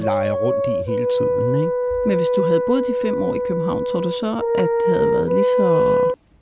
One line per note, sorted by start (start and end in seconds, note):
0.00 0.86 C#5
0.86 4.38 B4
4.38 5.26 A#4
5.26 6.14 B4